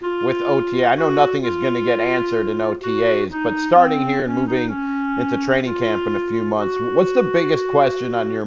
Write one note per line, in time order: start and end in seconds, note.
0.01 0.94 F4
0.94 1.40 F#4
1.40 2.80 F4
2.80 3.27 F#4
3.29 3.74 D#4
3.74 4.21 C4
4.25 4.46 C#4
4.46 4.68 D#4
4.68 5.62 C#4
5.64 6.56 F4
6.56 8.42 F#4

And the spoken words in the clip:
with OTA? I know nothing is going to get answered in OTAs, but starting here and moving into training camp in a few months, what's the biggest question on your